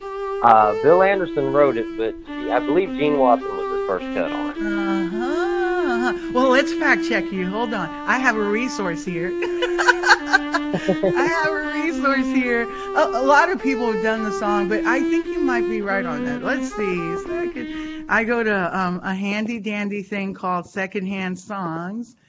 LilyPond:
\new Staff \with { instrumentName = "viola" } { \time 4/4 \tempo 4 = 106 g'4 a'4 e'2 | d'4 c'4 g'4 c'8 d'8 | e'4 f'2 e'4~ | e'4 d'2. |
f'2 d'4 dis'8 f'8 | g'8 d'8 c'4 g'2 | a'4 g'8 f'8 e'4 f'4 | b4 c'8 gis'8 g'8 f'8 dis'4 | }